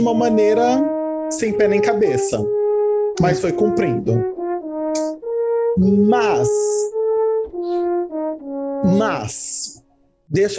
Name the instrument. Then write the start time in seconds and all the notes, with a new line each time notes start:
horn
0.00 D#4
1.45 G#4
2.03 G4
2.34 G#4
3.15 F#4
3.45 F4
4.06 F#4
4.36 F4
4.60 D#4
5.22 A#4
5.80 G#4
6.91 A4
7.52 F4
8.09 D#4
8.39 C#4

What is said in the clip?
uma maneira sem pé nem cabeça. Mas foi cumprindo. Mas. Mas. Deixa